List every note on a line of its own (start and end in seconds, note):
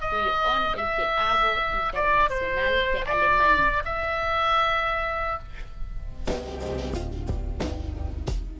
0.00 0.77 D#5
0.77 1.92 E5
1.94 2.29 D5
2.29 3.06 C5
3.06 3.83 D5
3.85 5.38 E5